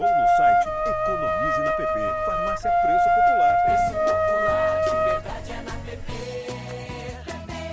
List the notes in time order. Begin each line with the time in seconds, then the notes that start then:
0.00 F5
0.64 D#5
2.62 F5
3.92 D#5